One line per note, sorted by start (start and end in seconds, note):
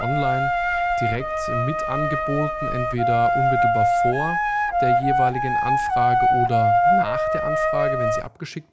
0.00 1.18 F5
1.18 2.95 D#5
2.97 4.11 F5
4.11 4.70 G#5
4.71 5.00 F5
5.00 5.30 F#5
5.32 5.89 G#5
5.89 6.47 F#5
6.49 7.04 F5
7.04 8.21 D#5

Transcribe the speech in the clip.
online direkt mit angeboten, entweder unmittelbar vor der jeweiligen Anfrage oder nach der Anfrage, wenn sie abgeschickt